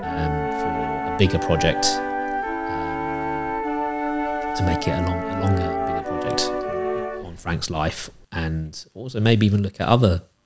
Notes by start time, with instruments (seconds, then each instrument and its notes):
0.00 cello A3, saxophone C#4, flute A4 F#5
1.20 cello B3, saxophone D4, flute G4 G5
2.42 cello C#4, saxophone E4, flute A4
3.62 saxophone D4, cello D4, flute F#5
4.81 cello A3, saxophone C#4, flute E5
5.44 flute G4
6.01 cello B3, saxophone D4, flute F#4 D5
6.62 cello A3, saxophone F#4